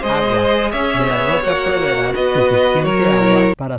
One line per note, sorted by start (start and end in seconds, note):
0.00 0.73 G#3
0.00 1.42 G#4
0.00 0.70 C5
0.00 0.71 D#5
0.70 1.08 C#4
0.70 2.12 C#5
0.70 1.42 E5
1.10 1.43 B3
1.42 2.14 A#3
1.42 3.18 F#4
1.42 2.14 F#5
2.14 2.84 B3
2.14 2.85 B4
2.14 2.84 D#5
2.84 3.54 F#3
2.84 3.54 A#4
2.84 3.54 C#5
3.19 3.54 E4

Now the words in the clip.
agua. De la roca proveerás suficiente agua para